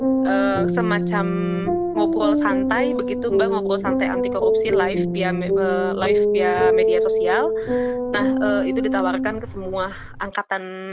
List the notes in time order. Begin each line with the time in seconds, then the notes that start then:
0.00 C4
0.55 F3
1.66 F4
1.94 E4
2.20 D4
2.47 C4
2.73 B3
3.29 G3
3.85 C4
4.12 B3
4.39 A3
4.68 G3
4.93 F3
5.47 G3
6.02 G#3
6.57 A3
7.67 B3
8.18 C4